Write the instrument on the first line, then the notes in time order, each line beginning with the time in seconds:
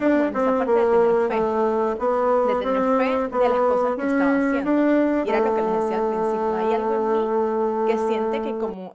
bassoon
0.00 D4
0.33 C4
0.66 A#3
1.29 A3
1.99 B3
2.63 C4
3.31 B3
3.96 C#4
4.63 D4
5.26 A3